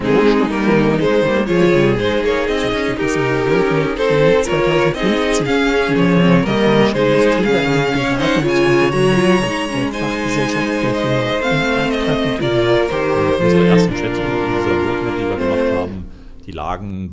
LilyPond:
<<
  \new Staff \with { instrumentName = "violin" } { \time 4/4 \tempo 4 = 121 gis'4 ais'4 c''4 cis''4 | c''8 cis''8 dis''4 ais'2 | c''4 cis''4 dis''4 f''4 | cis''4 dis''4 c''4 f''4~ |
f''8 fis''8 gis''4 ais''2 | gis''2 dis''4 f''4 | dis''4 d''4 c''2 | ais'2. c''4 | }
  \new Staff \with { instrumentName = "violin" } { \time 4/4 dis'2. gis'4~ | gis'2 g'2 | a'4 ais'4 gis'2~ | gis'4 ais'4 gis'2 |
cis''8 c''8 cis''2. | c''1~ | c''4 ais'2 a'4 | f'1 | }
  \new Staff \with { instrumentName = "viola" } { \time 4/4 c'4 ais4 gis8 ais8 f'4 | dis'1~ | dis'4 f'4 dis'4 cis'4~ | cis'8 c'8 ais4 dis'4 cis'4~ |
cis'8 dis'8 f'4 fis'8 f'8 dis'8 cis'8 | dis'2. c'4~ | c'4 f'4 g'4 f'8 dis'8 | d'2. c'4 | }
  \new Staff \with { instrumentName = "cello" } { \time 4/4 gis4 g4 gis8 g8 f8 g8 | gis8 ais8 c'8 cis'8 dis'4 cis'4 | c'4 ais4 c'4 cis'4 | f4 g4 gis4 cis4 |
cis'4 cis4 fis4 gis4~ | gis2. a4~ | a4 ais4 dis4 f4 | ais,2 ais4 a4 | }
>>